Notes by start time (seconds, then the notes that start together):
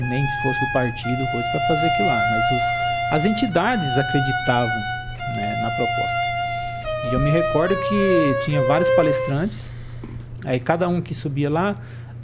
0.00 G#5
1.02 F5
3.50 F#5
5.19 F5
6.84 D#5
7.66 C#5
8.51 C5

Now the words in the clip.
Nem se fosse do partido, coisa, para fazer aquilo lá. Mas os, as entidades acreditavam né, na proposta. E eu me recordo que tinha vários palestrantes, aí cada um que subia lá